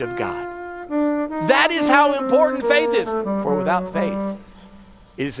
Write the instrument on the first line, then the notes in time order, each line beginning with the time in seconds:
bassoon
0.00 F4
0.89 D4
1.29 D#4
1.75 D4
2.16 C4
2.60 A#3
3.04 A3
3.24 G3
3.46 F#3
3.92 G3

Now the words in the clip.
of God. That is how important faith is. For without faith, it is